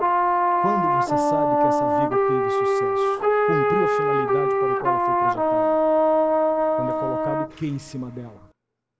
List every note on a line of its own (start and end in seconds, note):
0.00 1.07 F4
1.07 2.11 D4
2.11 3.18 G4
3.22 4.27 G#4
4.27 4.81 G4
4.84 5.35 F4
5.35 7.50 D#4